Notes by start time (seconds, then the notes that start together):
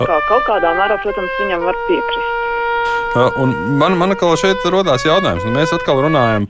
0.00 D5
0.52 G4
1.07 C5
1.59 A#4
4.24 B4
4.83 C#5
5.34 B4
5.89 C#5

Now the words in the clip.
kā kaut kādā mērā, protams, viņam var piekrist. Uh, un man, man atkal šeit radās jautājums, un mēs atkal runājam